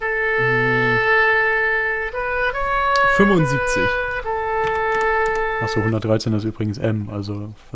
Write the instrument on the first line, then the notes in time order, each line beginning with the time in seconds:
oboe
0.00 A4
2.13 B4
2.53 C#5
3.37 B4
4.24 A4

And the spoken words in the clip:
Hm. 75. Achso, 113 ist übrigens M, also